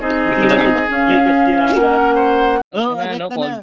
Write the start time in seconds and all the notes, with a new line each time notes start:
0.00 C4 D#4 G#4 D#5
0.87 C#4 F5
1.75 A#3 A#4 F#5
2.14 C5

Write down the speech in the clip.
Hindi na sa Gcash dinadaan. Oh, ano, ano, rekta cold na.